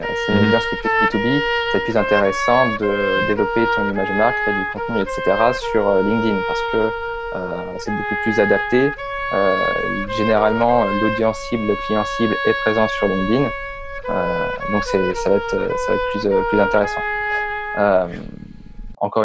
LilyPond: \new Staff \with { instrumentName = "oboe" } { \time 4/4 \tempo 4 = 107 ais'4. a'8 ais'4. c''8 | cis''4 c''4 ais'4 gis'4~ | gis'8 ais'8 c''4 ais'2~ | ais'2 gis'2 |
cis''2 c''8 ais'8 c''4 | cis''1~ | cis''4 b'4 cis''8 b'8 ais'4 | b'4 ais'4 gis'2 | }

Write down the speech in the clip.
euh, c'est une audience qui est plus B2B. C'est plus intéressant de développer ton image de marque, créer du contenu, etc. sur euh, LinkedIn parce que c'est beaucoup plus adapté. généralement, l'audience cible, le client cible est présent sur LinkedIn. donc, c'est, ça va être, plus, intéressant. encore